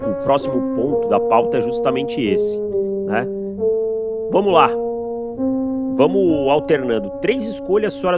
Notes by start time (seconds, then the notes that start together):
0.00 C#4
0.42 C4
0.89 A#3
2.25 G#3
2.69 G3
3.57 A3
4.49 A#3
5.37 C4
6.28 C#4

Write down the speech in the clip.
o próximo ponto da pauta é justamente esse. Né? Vamos lá. Vamos alternando. Três escolhas fora